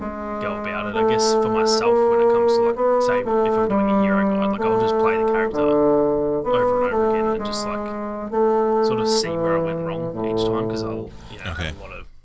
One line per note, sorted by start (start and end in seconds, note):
0.00 0.92 G#3
0.92 1.82 A3
1.82 2.74 A#3
2.75 3.21 B3
3.24 3.68 A3
3.68 4.57 G3
4.57 5.49 A3
5.52 6.43 D3
6.43 6.89 B3
6.90 7.36 A3
7.38 8.30 G#3
8.30 9.21 A3
9.21 10.13 E3
10.13 11.05 A2